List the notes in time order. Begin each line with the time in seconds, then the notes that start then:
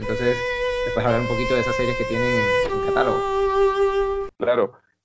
0.02 B4
1.07 C5
2.13 B4
2.68 G4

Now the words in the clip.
Entonces, ¿me puedes hablar un poquito de esas series que tienen en, catálogo? Claro.